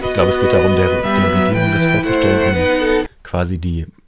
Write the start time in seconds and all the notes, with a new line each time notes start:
0.00 B3 F#4 B4 D#5
1.01 G3 B3 E5
1.26 F#3
1.53 E3 E4 G5
2.03 A3 C5 F#5
2.53 B3 D#4 B4
2.79 A4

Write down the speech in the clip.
Ich glaube, es geht darum, der, der Regierung das vorzustellen, um quasi die